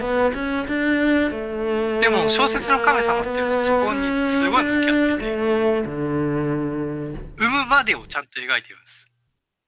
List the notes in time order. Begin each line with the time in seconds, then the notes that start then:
0.00 B3
0.34 C#4
0.67 D4
1.30 A3
2.60 A#3
3.24 B3
3.89 C#4
4.54 D4
5.20 A3
5.85 D3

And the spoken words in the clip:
でも小説の神様っていうのはそこにすごい向き合ってて、生むまでをちゃんと描いてるんです。